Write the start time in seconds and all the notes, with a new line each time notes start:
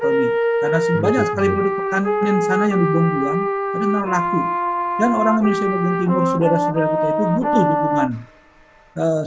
0.00 A#4
1.03 G#4
1.37 G4
2.04 G#4
2.70 G4
4.05 F4
5.42 G4
6.07 C4
6.42 D4
6.74 D#4
7.42 D4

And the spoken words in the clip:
Tony. Karena banyak sekali produk pertanian di sana yang dibuang-buang, karena laku. Dan orang Indonesia bagian timur, saudara-saudara kita itu butuh dukungan uh,